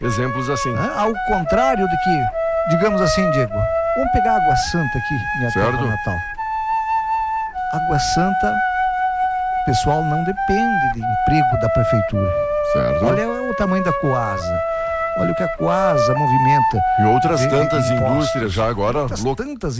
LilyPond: \new Staff \with { instrumentName = "flute" } { \time 4/4 \tempo 4 = 104 cis''2 fis''8 e''8 fis''4 | e''4 dis''4 e''4 fis''4 | gis''2. a''4~ | a''4 fis''2.~ |
fis''2 g''4 fis''4 | e''4 d''2 cis''4~ | cis''4 e''2 d''4 | a''4 fis''4 e''2 | }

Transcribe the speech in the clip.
Exemplos assim. Ah, ao contrário do que, digamos assim, Diego, vamos pegar Água Santa aqui, minha Certo. terra natal. Água Santa, o pessoal não depende de emprego da prefeitura. Certo? Olha o tamanho da Coasa. Olha o que a Coasa movimenta. E outras de- tantas indústrias já agora Outras lo- tantas